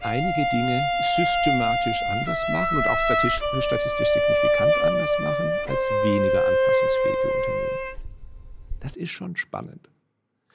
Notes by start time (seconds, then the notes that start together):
0.00 F5
2.26 E5
3.40 D5
5.68 C5